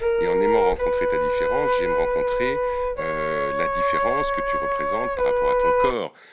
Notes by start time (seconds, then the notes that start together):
0.00 A#4
0.77 B4
2.96 C#5
5.17 B4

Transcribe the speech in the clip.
Et en aimant rencontrer ta différence, j'aime rencontrer euh, la différence que tu représentes par rapport à ton corps.